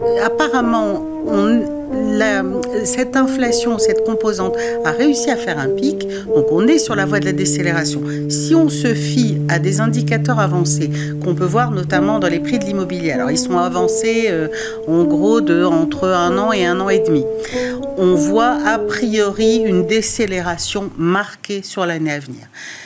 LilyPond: \new Staff \with { instrumentName = "tuba" } { \time 4/4 \tempo 4 = 96 ais4 dis'4 d'4 c'4 | b4 c'8 ais8 a4 ais4~ | ais4 g4 a4 d4~ | d1~ |
d2. d'4 | cis'4 b4 a2 | d'4. cis'8 b4 a4 | b8 cis'8 d'4 gis4 a4 | }